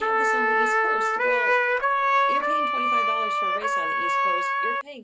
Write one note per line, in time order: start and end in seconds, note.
0.00 1.18 A4
1.18 1.78 B4
1.80 2.40 C#5
2.41 3.61 D5
3.62 4.81 C#5